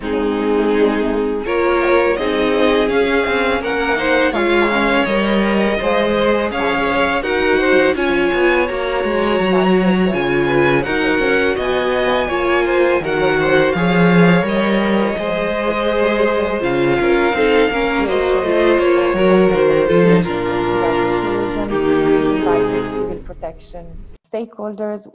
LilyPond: <<
  \new Staff \with { instrumentName = "violin" } { \time 4/4 \tempo 4 = 83 gis'2 cis''4 dis''4 | f''4 fis''4 f''4 dis''4~ | dis''4 f''4 fis''4 gis''4 | ais''2 gis''4 fis''4 |
gis''2 fis''4 f''4 | dis''2. f''4~ | f''4 dis''4 cis''4 c''4 | ais'2 g'4 gis'4 | }
  \new Staff \with { instrumentName = "violin" } { \time 4/4 dis'2 ais'4 gis'4~ | gis'4 ais'8 c''8 cis''2 | c''4 cis''4 ais'8 c''8 cis''4~ | cis''2~ cis''8 b'8 ais'4 |
dis''4 cis''8 c''8 ais'8 c''8 cis''4~ | cis''4 c''2~ c''8 ais'8 | a'8 ais'8 c''4. ais'4 a'8 | f'2 dis'2 | }
  \new Staff \with { instrumentName = "viola" } { \time 4/4 c'2 f'4 dis'4 | cis'4. dis'8 f'8 cis'8 ais'4 | gis'2 fis'4 f'4 | fis'2 f'4 fis'4~ |
fis'4 f'4 fis'4 gis'4 | ais'4 gis'2 f'4 | dis'8 cis'8 fis'8 f'4 fis'4 f'16 dis'16 | d'2 ais4 gis4 | }
  \new Staff \with { instrumentName = "cello" } { \time 4/4 gis2 ais4 c'4 | cis'8 c'8 ais4 gis4 g4 | gis4 cis'4 dis'4 cis'8 b8 | ais8 gis8 fis4 cis4 dis'8 cis'8 |
b4 ais4 dis4 f4 | g4 gis2 cis8 cis'8 | c'8 ais4 a8 ais8 fis8 dis8 f8 | ais,2 dis4 c4 | }
>>